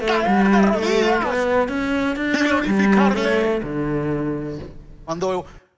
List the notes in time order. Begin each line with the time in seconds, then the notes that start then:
0.00 A3
0.27 G3
0.73 A3
1.22 B3
1.68 C#4
2.16 D4
2.66 G3
3.13 A3
3.62 D3